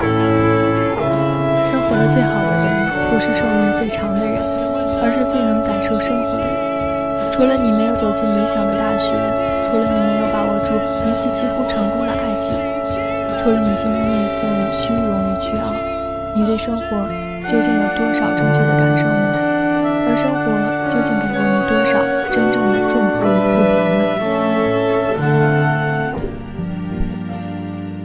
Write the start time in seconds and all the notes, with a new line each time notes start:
0.00 A2 C#4 E4 A4
0.97 C#3 E4 A4 E5
1.92 D3 F#5
2.40 E3
2.90 F#3 D4
3.39 G#3
3.87 A3 C#4 E5
17.42 D4 F#5
18.37 D3
19.36 D4
19.82 E5
20.32 F#5
20.81 C#4
21.28 B3 C#4 C#5
21.76 A#3
22.27 B3 D4 F#4
22.72 A3
23.22 G3 B4 E5
24.18 A3 C#4 A4
25.17 D3 A3 F#5